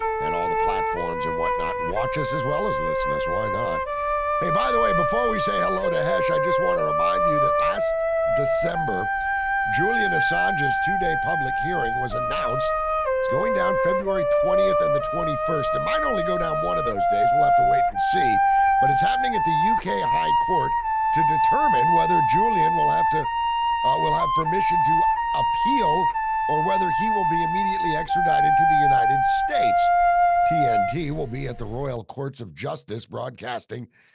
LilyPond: \new Staff \with { instrumentName = "flute" } { \time 4/4 \tempo 4 = 62 a'4 b'4 c''2 | d''2 c''4 d''4 | e''4 g''2.~ | g''8 dis''4 c''4 d''4 dis''8~ |
dis''4. f''4 g''4. | a''8 ais''4 a''2~ a''8 | ais''4 c'''16 a''8. ais''4 a''4~ | a''4 g''4. f''4. | }